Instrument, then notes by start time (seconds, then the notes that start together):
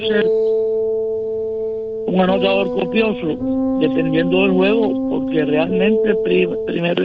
tuba
0.00 A3
2.26 B3
3.39 C4
5.68 A3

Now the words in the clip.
ser un anotador copioso dependiendo del juego porque realmente primero